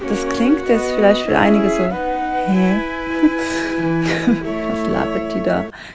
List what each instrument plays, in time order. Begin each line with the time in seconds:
0.00 double bass A#3, viola C#4, violin F#4, flute C#5
0.64 double bass B3, viola B3, flute D#5
1.25 double bass C#4, viola E4, violin G#4, flute E5
1.89 double bass B3, viola D#4, violin B4, flute F#5
2.53 double bass E4, viola E4, flute G#5
3.78 double bass E3
4.42 double bass A3, violin C#5, flute E5